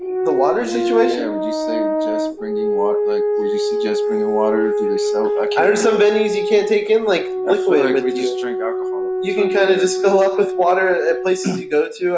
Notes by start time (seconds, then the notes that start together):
0.00 F#4
0.60 F4
1.17 D#4
2.37 G#4
7.09 F#4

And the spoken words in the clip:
the water would you- situation. yeah, would you say just bringing water? Like would you suggest bringing water? Do they sell? I I some venues you can't take in like I liquid like with we you. just drink alcohol. you can kind of just fill up with water at places you go to.